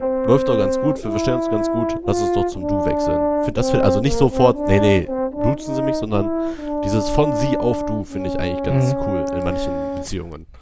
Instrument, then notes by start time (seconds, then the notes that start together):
horn
0.00 C4
1.02 E4
2.03 F4
2.54 D4
3.55 C4
4.03 A#3
4.29 C4
4.53 D4
5.06 C4
5.31 D4
5.56 D#4
6.08 E4
6.56 D4
8.07 C#4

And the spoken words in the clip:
läuft doch ganz gut, wir verstehen uns ganz gut, lass uns doch zum Du wechseln. Find das also nicht sofort, nee, nee, duzen sie mich, sondern dieses von sie auf du finde ich eigentlich ganz Mhm. cool in manchen Beziehungen.